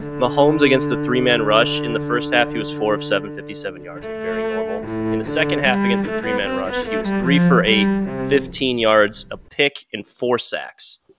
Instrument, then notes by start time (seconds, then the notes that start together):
cello
0.00 D3
4.02 A3
4.84 A2
5.27 D3
5.63 G3
6.06 A3
6.23 B3
6.44 C4
6.69 B3
6.85 A3
7.04 G3
7.23 F3
7.66 G3
8.06 C3